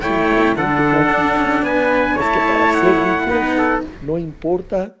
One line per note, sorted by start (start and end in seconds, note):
0.00 0.55 A3
0.00 0.55 E4
0.00 0.56 C#5
0.00 0.55 G5
0.55 1.08 D3
0.55 2.19 D4
0.55 1.66 A4
0.55 1.64 F#5
1.08 1.35 D4
1.36 1.61 C#4
1.61 2.16 B3
1.61 2.15 B4
1.61 2.19 G#5
2.15 3.28 E4
2.15 3.24 C#5
2.15 2.73 A5
2.21 3.28 A3
2.73 3.82 F#5
3.28 3.82 B3
3.28 3.84 D#4
3.28 3.56 B4
3.57 3.85 A4